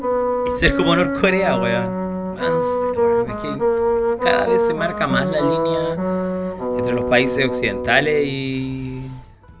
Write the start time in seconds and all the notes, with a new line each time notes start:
0.00 B3
0.60 C#4
1.21 F#3
2.37 B3
2.95 A#3
3.27 G#3
3.58 A#3
4.18 B3
4.44 A#3
4.76 G#3
5.08 F#3
5.36 E3
5.96 F#3
6.57 B2